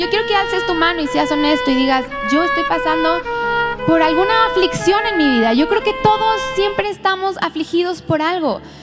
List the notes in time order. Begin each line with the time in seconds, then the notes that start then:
0.00 A#4
1.04 B4
2.10 C#5
2.71 B4
3.24 A#4
3.78 B4
4.79 G#4
5.57 A#4
5.79 C5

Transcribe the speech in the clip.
Yo quiero que alces tu mano y seas honesto y digas, yo estoy pasando por alguna aflicción en mi vida. Yo creo que todos siempre estamos afligidos por algo.